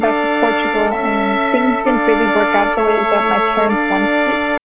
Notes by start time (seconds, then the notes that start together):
0.00 D4 A4 D5 F5
0.91 C#4 E5
1.83 D4 D5 F5
2.76 A3 C#5 E5
3.68 D4 D5 F5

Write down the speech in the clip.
back to Portugal and things didn't really work out the way that my parents wanted it